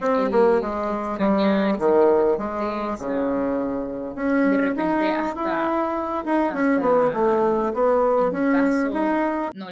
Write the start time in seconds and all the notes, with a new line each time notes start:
0.00 C4
0.31 A#3
0.61 G#3
1.19 G3
1.78 D#3
2.38 G#3
2.98 C#3
4.15 C#4
4.76 D#4
5.35 E4
6.25 D#4
6.53 C#4
6.80 B3
7.13 A3
7.73 B3
8.31 C#4
8.93 D#4